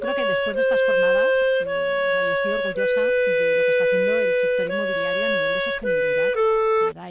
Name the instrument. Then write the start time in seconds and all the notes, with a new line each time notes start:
clarinet
0.00 C#5
0.54 C5
1.65 C#5
2.75 B4
4.69 C#5
5.83 B4
6.35 A4